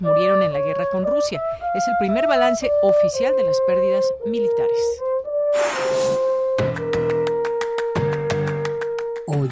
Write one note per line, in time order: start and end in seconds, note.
0.03 0.51 D5
0.51 1.03 C#5
1.03 1.29 D5
1.33 1.59 E5
1.60 2.08 F5
2.08 2.60 E5
2.61 3.13 D5
3.13 4.17 C5
4.20 4.97 A#4
4.97 5.23 C5
5.24 5.73 D5
5.73 6.77 C5
6.77 9.38 A#4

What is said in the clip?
murieron en la guerra con Rusia. Es el primer balance oficial de las pérdidas militares. Hoy